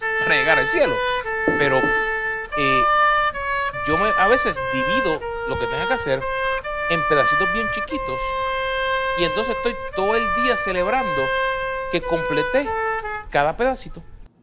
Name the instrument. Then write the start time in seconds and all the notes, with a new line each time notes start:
oboe
0.01 A4
0.82 B4
1.24 A4
2.51 D5
3.33 C#5
3.72 D5
4.55 C5
5.20 A#4
6.20 C5
6.63 D5
7.89 C5
9.92 D5
10.74 C5
12.02 B4
12.64 A4
13.03 G#4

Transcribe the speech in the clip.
para llegar al cielo. Pero eh, yo me, a veces divido lo que tenga que hacer en pedacitos bien chiquitos. Y entonces estoy todo el día celebrando que completé cada pedacito.